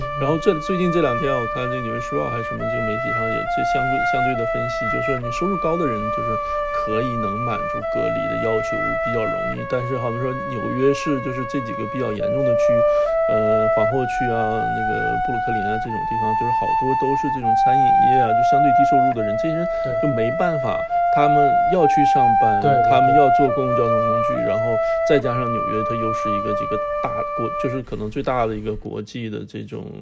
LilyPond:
\new Staff \with { instrumentName = "flute" } { \time 4/4 \tempo 4 = 69 d''2. e''4 | f''4 e''4 d''2~ | d''4 e''2 cis''4~ | cis''2 d''4 e''4 |
fis''2~ fis''16 a''4.~ a''16 | g''4 f''4 e''2 | f''4 g''4 f''4 d''4 | e''4 d''2. | }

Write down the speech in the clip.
然后这最近这两天，我看这个《纽约时报》还是什么这个媒体上有这相对相对的分析，就是说你收入高的人就是可以能满足隔离的要求比较容易，但是好像说纽约市就是这几个比较严重的区，呃，皇后区啊，那个布鲁克林啊这种地方，就是好多都是这种餐饮业啊，就相对低收入的人，这些人就没办法，他们要去上班，他们要坐公共交通工具，然后再加上纽约它又是一个这个大国，就是可能最大的一个国际的这种。